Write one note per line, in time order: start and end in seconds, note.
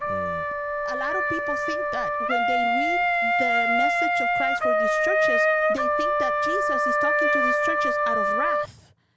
0.00 2.29 D5
2.29 4.59 F5
4.60 5.76 D#5
5.77 8.65 D5